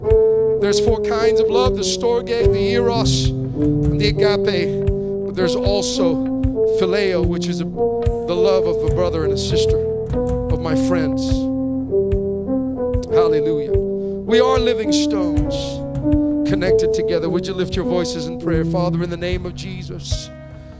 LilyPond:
\new Staff \with { instrumentName = "tuba" } { \time 4/4 \tempo 4 = 101 a4 gis4 a8 g8 fis4 | g4 c4 d4 g4~ | g4 b4 c'4 a4 | f4 ais4 a4. g8 |
a4 b4 c'2 | g4 c'8 b8 a4 g4 | a4 d'4 cis'4 d'4 | a4 fis4 b4 e4 | }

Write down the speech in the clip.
There's four kinds of love the storge, the eros, and the agape. But there's also phileo, which is a the love of a brother and a sister, of my friends. Hallelujah. We are living stones connected together. Would you lift your voices in prayer? Father, in the name of Jesus,